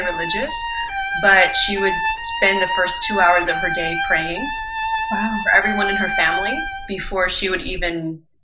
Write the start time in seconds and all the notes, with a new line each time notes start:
0.00 A5
0.47 A#5
0.88 G5
1.75 A5
2.17 A#5
3.02 A5
3.47 G5
4.35 A5
5.61 G5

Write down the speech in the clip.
religious, but she would spend the first two hours of her day praying wow. for everyone in her family before she would even